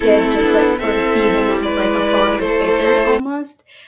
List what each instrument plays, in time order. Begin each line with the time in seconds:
0.00 cello A3, viola C4, violin E4 A4
0.39 cello B3, viola D4
0.78 cello C4, viola E4, violin A4 E5
1.58 cello G#3, violin B4 D5
2.39 cello A3, violin A4 C5